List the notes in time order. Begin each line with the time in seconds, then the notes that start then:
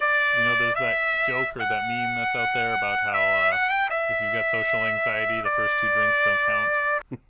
0.00 D5
0.75 E5
1.59 F#5
3.13 E5
3.52 F#5
3.69 G5
3.90 E5
5.44 D5